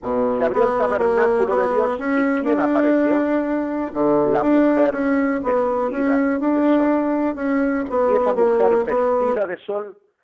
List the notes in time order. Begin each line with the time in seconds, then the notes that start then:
0.02 B2
0.53 B3
0.97 A#3
1.48 B3
1.98 C#4
2.44 D4
3.93 D3
4.40 D4
4.91 C#4
5.43 B3
5.90 C#4
6.40 D4
7.35 C#4
7.89 B3
8.35 A#3
8.88 B3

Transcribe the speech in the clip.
Se abrió el tabernáculo de Dios y ¿quién apareció? La mujer vestida de sol. Y esa mujer vestida de sol